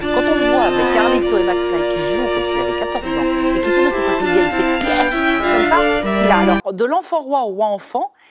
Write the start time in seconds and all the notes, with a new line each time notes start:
0.00 D4 F4 D5 A5
0.60 C4 D#5
1.21 A#3 D5 A#5
3.01 C4 E4 C5
3.62 F4 A5
3.90 E4 G4
4.19 D4 F4 F5
4.50 C4 E4
4.81 B3 D4 G5
5.11 C#4 E4 E5
5.42 D4 F4 F5
5.72 A4 D5
6.01 G3 A#4 E5
6.32 E4 F5
6.48 G5